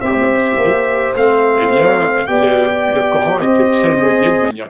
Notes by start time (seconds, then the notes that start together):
0.00 C4 G4 C5 E5
0.57 A#3
1.15 A3 C4 F5
2.26 B3 G4 D5 G5
3.38 C4 C5 D#5
3.98 G#4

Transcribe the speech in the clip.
quand même assez vite, eh bien, le, le Coran était psalmodié de manière